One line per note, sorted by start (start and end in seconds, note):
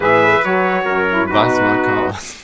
0.00 0.42 E3
0.00 0.41 G#4
0.00 0.84 B4
0.00 0.44 E5
0.42 0.84 F#3
0.42 1.06 F#4
0.42 1.26 C#5
0.84 1.27 F#2
0.84 1.27 A#4
1.09 1.29 E4
1.26 2.11 B2
1.26 2.11 D#4
1.26 2.11 F#4
1.26 2.11 B4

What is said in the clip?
an mit Was war Chaos?